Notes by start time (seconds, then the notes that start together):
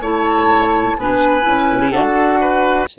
0.00 A3 E4 C#5 A5
0.96 B3 D4 B4 G#5
1.41 C#4 E4
1.90 D4 F#4 A4 F#5
2.40 B4